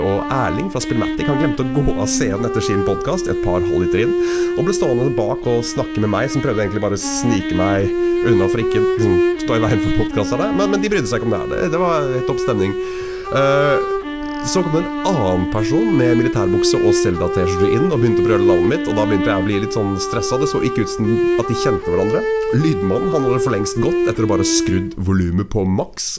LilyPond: \new Staff \with { instrumentName = "viola" } { \time 4/4 \tempo 4 = 77 d'4 dis'8 d'8 c'4 g'4 | f'2. dis'4~ | dis'4 cis'8 dis'8 f'4 fis'8 f'8 | dis'4 cis'4 fis'2~ |
fis'4 g'4 d'2 | e'4 f'4 g'4 f'4 | d'4 g'2 f'8 g'8 | a'4 g'4. f'8 e'4 | }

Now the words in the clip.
Og Erling fra Spillmatic han glemte å gå av scenen etter sin podkast et par halvliter inn, og ble stående bak og snakke med meg, som prøvde egentlig bare å snike meg unna for ikke liksom, stå i veien for podkasterne. Men, men, de brydde seg ikke om det her. Det, det var helt topp stemning. Uh, så kom det en annen person med militærbukse og Selda-T-skjorte inn og begynte å brøle navnet mitt, og da begynte jeg å bli litt sånn stressa. Det så ikke ut som at de kjente hverandre. Lydmannen han hadde for lengst gått etter å bare skrudd volumet på maks.